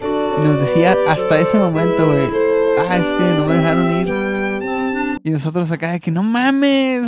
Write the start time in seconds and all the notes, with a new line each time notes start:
0.00 D4 F#4 A4 D5
0.29 C#4
0.57 B3 B4
0.84 G4
1.14 F#3 A4 C5
1.72 G#3 E4 B4 E5
2.30 A3 A4 C5
2.87 B3 D4 G4 D5
3.46 C4 E5
4.04 G3 B3 G5
4.60 C4 A5
4.92 D4